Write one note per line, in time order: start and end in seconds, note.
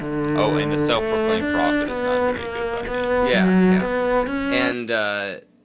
0.00 0.95 D3
0.96 1.40 A3
1.40 1.87 D4
1.87 2.35 B3
2.37 2.84 A#3
2.87 3.32 B3
3.32 3.80 F#3
3.80 4.26 B3
4.26 4.73 C#4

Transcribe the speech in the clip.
oh, and the self-proclaimed prophet is not very good by me. Yeah, yeah, yeah. And uh,